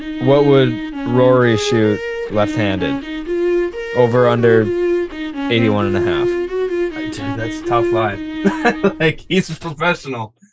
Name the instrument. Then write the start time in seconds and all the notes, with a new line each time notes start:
viola
0.00 D#4
0.92 C#4
1.42 G#4
1.84 A#4
2.33 D#4
2.77 C#4
3.02 D#4
3.26 F4
3.72 A#4
4.15 G#4
4.38 F#4
4.62 F4
5.11 D#4
5.33 C#4
5.54 C4
5.79 F4
6.48 F#4
6.69 F4
6.91 D#4
7.18 C#4
7.38 D#4
7.63 F4
8.12 D#4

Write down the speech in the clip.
what would Rory shoot left-handed? Over under 81 and a half. Uh, Dude, that's a tough line. like he's a professional.